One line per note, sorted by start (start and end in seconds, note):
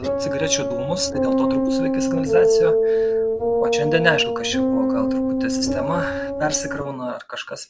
0.03 1.13 C#4
1.13 2.26 C4
2.26 3.39 A3
3.39 4.52 A#3
4.52 5.66 C4
5.66 6.79 C#4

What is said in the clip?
cigarečių dūmus, tai dėl to turbūt suveikė signalizacija. O šiandien neaišku, kas čia buvo, gal truputį sistema persikrauna ar kažkas.